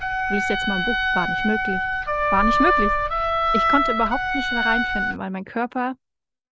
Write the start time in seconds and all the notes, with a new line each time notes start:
0.00 F#5
2.06 D5
3.09 E5
4.10 F#5